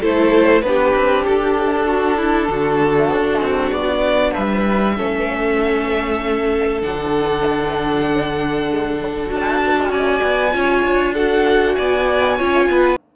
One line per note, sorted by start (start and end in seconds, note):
0.00 0.62 A3
0.00 0.63 E4
0.00 0.62 A4
0.00 0.61 C5
0.61 0.93 B3
0.61 4.96 D4
0.61 1.86 G4
0.61 1.23 B4
0.95 1.26 C4
1.25 2.48 D4
1.25 3.71 A4
1.86 2.17 F#4
2.17 2.48 E4
2.48 3.10 D3
2.48 4.34 F#4
3.11 3.41 D4
3.41 3.71 C4
3.71 4.33 B3
3.71 4.33 D5
4.33 4.98 G3
4.33 4.95 B4
4.33 6.81 E5
4.96 6.82 A3
4.96 6.81 C#4
4.96 9.91 A4
6.81 9.29 D3
6.81 9.26 D4
6.81 9.30 F#5
9.26 9.89 D4
9.26 10.50 F#4
9.26 9.91 A5
9.89 10.20 C#4
9.89 10.53 D5
9.89 11.14 G#5
10.23 10.54 B3
10.52 10.84 C#4
10.52 11.14 F4
10.52 11.13 C#5
10.84 11.76 D4
11.13 12.39 F#4
11.13 11.75 A4
11.13 11.75 F#5
11.75 12.40 B3
11.75 12.37 D5
11.75 12.96 G#5
12.37 12.68 C#4
12.37 12.96 F4
12.37 12.68 C#5
12.68 12.96 B3
12.68 12.96 B4